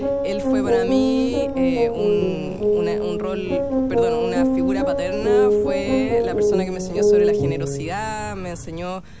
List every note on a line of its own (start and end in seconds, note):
0.00 0.43 C#4
0.43 0.65 C4
0.67 0.87 A#3
0.87 1.30 C4
1.33 1.54 C#4
1.54 1.76 C4
1.76 1.97 A#3
1.97 2.19 G#3
2.19 2.58 F#3
2.58 3.45 G#3
3.49 3.70 C#4
3.70 3.91 C4
3.92 4.34 A#3
4.34 4.77 C4
4.78 5.22 C#4
5.23 5.63 G#3
5.63 5.85 C#4
5.87 6.09 C4
6.09 6.31 A#3
6.33 6.51 G#3
6.51 6.94 F#3
6.95 7.39 G#3
7.39 7.83 C#3